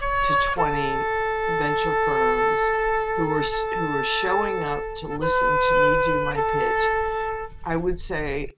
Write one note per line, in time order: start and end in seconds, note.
0.00 0.57 C#5
0.57 5.18 A4
5.21 6.35 B4
6.35 7.51 A4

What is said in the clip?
to 20 venture firms who were who were showing up to listen to me do my pitch. I would say